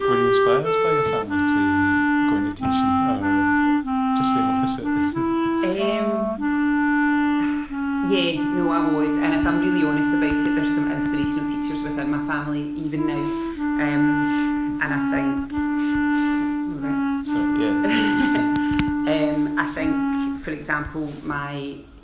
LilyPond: \new Staff \with { instrumentName = "clarinet" } { \time 4/4 \tempo 4 = 94 g'4 a'4 d'2 | c'4 d'4 c'4. d'8 | e'4 a4 d'2 | cis'4 d'2.~ |
d'1~ | d'16 e'4 d'2 cis'8.~ | cis'16 d'2 cis'8. d'4~ | d'2. cis'4 | }